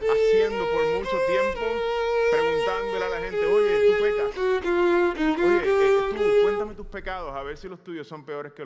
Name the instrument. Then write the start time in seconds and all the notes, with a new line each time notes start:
violin
0.00 A4
0.50 A#4
1.03 C5
1.55 A#4
3.30 G#4
4.36 F#4
4.64 F4
5.16 D#4
5.37 F4
5.63 G4
6.16 G#4